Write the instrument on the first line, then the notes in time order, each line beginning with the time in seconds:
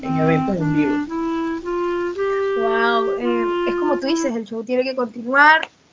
clarinet
0.00 C4
0.56 D4
1.07 E4
1.62 F4
2.15 G4
3.21 F4
4.03 E4